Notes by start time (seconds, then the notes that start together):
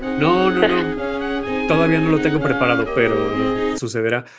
0.00 C4 D#4 G#4 F#5
0.96 C#4 F5
1.20 F#5
1.42 C4 D#4 G#5
1.67 C#4
1.92 D#4
2.15 F#5
2.35 C#4 F5
2.85 A#3 G4 D#5
3.31 C4 G#4
3.56 D#4